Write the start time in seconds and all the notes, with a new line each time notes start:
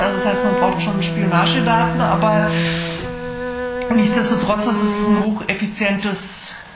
0.00 B3
0.73 E3
3.01 B3
4.52 G#3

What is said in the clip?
Also das heißt, man braucht schon Spionagedaten, aber nichtsdestotrotz ist es ein hocheffizientes